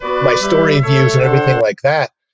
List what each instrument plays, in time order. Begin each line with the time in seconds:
0.00 bassoon B3, clarinet F#4, oboe B4, flute D5
0.39 bassoon G3, clarinet G4, flute E5
0.82 bassoon A3, clarinet A4, oboe C#5
1.21 bassoon D3, oboe C5, flute F#5